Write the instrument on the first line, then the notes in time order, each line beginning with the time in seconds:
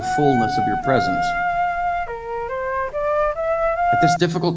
flute
0.00 F#5
0.82 F5
2.07 A#4
2.48 C5
2.92 D5
3.35 E5
3.75 F5